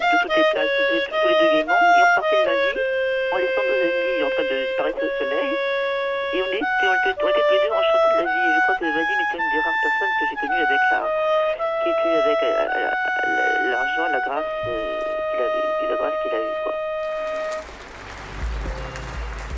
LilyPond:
\new Staff \with { instrumentName = "clarinet" } { \time 4/4 \tempo 4 = 109 f''8 dis''8 cis''4 dis''4 f''4 | dis''8 cis''8 c''2.~ | c''4 cis''2. | fis''4 d''4 e''4 fis''4 |
gis''4 a''4.~ a''16 gis''16 fis''4 | dis''4 e''2 fis''4~ | fis''2 dis''2~ | dis''1 | }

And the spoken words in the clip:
de toutes les plages, tous les, tous les deux gaiements, et on repartait le lundi, en laissant nos amis en train de paraître au soleil. Et on était, on était, on était tous les deux enchantés de la vie. Et je crois que Vadim était une des rares personnes que j'ai connues avec la, qui était avec l'argent, la grâce euh, qu'il avait, la grâce qu'il a eue, quoi.